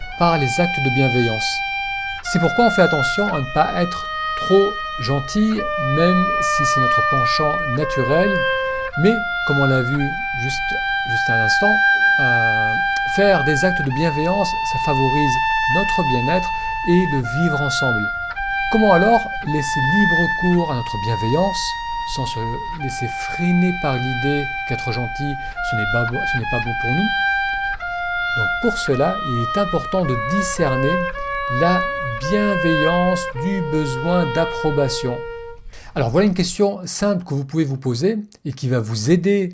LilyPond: \new Staff \with { instrumentName = "oboe" } { \time 4/4 \tempo 4 = 54 g''2 f''4 dis''4~ | dis''4 d''2 c''4 | f''4 g''2.~ | g''8 a''2. f''8~ |
f''8 g''4 a''4 ais''4.~ | ais''8 g''2~ g''8 f''8 g''16 gis''16 | g''4 f''4 dis''4 cis''8 c''8 | cis''4 c''4 ais'2 | }